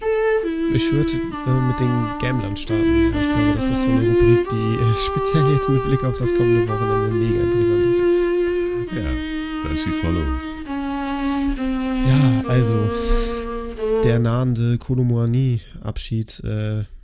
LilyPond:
\new Staff \with { instrumentName = "viola" } { \time 4/4 \tempo 4 = 135 a'4 e'2 d'4~ | d'2 e'4 d'4 | c'4 f'4 g'2~ | g'2 f'4 g'4 |
f'1 | dis'1 | cis'2 c'2 | ais2. a4 | }